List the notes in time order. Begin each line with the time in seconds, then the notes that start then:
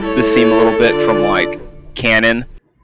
0.00 A3 E4 A4 C#5
0.80 D3 F4 D5